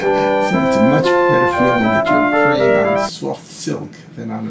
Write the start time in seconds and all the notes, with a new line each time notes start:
0.00 G3 D4 B4 G5
0.51 C4 E4 C5
1.02 F4 A5
1.52 B3 D5 G5
1.82 C#4 E4 E5
2.05 D4 F4 F5
2.31 A4 D5
2.57 G3 A#4 E5
2.84 E4 F5
2.95 G5